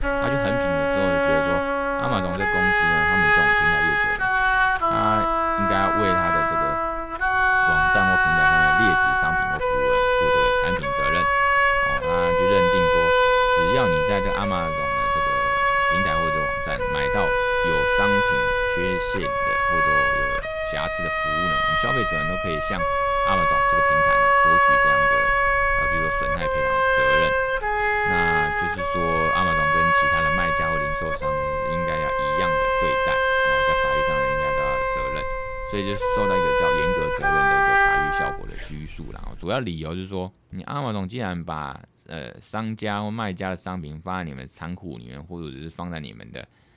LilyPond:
\new Staff \with { instrumentName = "oboe" } { \time 4/4 \tempo 4 = 50 cis'2 gis'4. fis'8 | e'2 fis'2 | b'4 cis''4 b'2 | cis''2 b'2 |
cis''4 dis''2 cis''4~ | cis''2 c''4 gis'4 | cis''2 c''2~ | c''2 b'4 g'4 | }